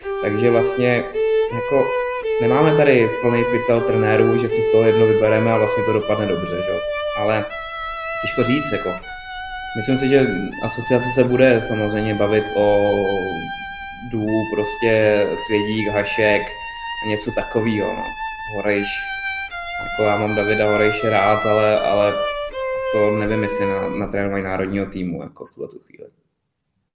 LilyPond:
\new Staff \with { instrumentName = "violin" } { \time 4/4 \tempo 4 = 80 g'4. a'8 b'4 a'4 | b'4 g'4 a'4 b'4 | d''2 e''2 | fis''2 a''4 g''4~ |
g''2. a''4 | ais''4 a''4 ais''4 a''4~ | a''4 g''4 f''4 g''8 f''8 | e''4 d''4 c''4 b'4 | }